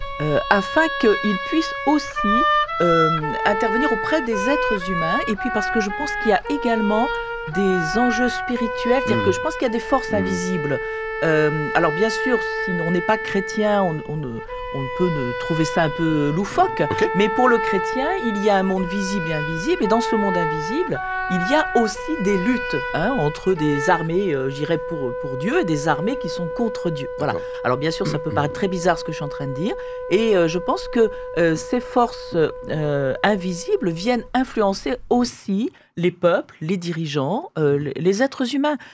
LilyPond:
\new Staff \with { instrumentName = "oboe" } { \time 4/4 \tempo 4 = 56 cis''2 d''8 e''8 a'4 | b'8 cis''8 fis'8 gis'8 ais'4 fis'4 | b'4 a'2.~ | a'4. b'2 a'8~ |
a'4. b'4 a'4 fis'8~ | fis'8 b'4. a'8 b'4.~ | b'1~ | b'1 | }